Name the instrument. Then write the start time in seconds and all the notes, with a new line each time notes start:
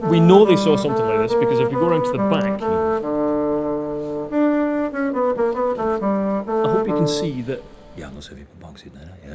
bassoon
0.00 A3
0.42 G3
0.86 A3
1.28 A#3
1.71 B3
2.16 G3
2.59 A3
3.01 D3
4.30 D4
4.91 C#4
5.12 B3
5.36 A#3
5.53 B3
5.77 A3
6.00 G3
6.46 A3
6.86 D3